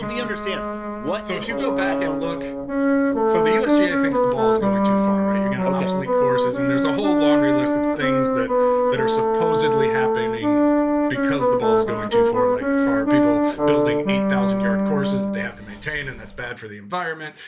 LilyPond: \new Staff \with { instrumentName = "bassoon" } { \time 4/4 \tempo 4 = 124 gis2. cis4~ | cis4. cis'4 a4 d'8 | cis'8 b8 a8 g2 fis8~ | fis8 b4 cis'4 d'4.~ |
d'8 c'4 b4 a4.~ | a4. d'4. cis'8 b8 | a8 gis8 ais8 b8 cis'4 d'4 | d4 g2. | }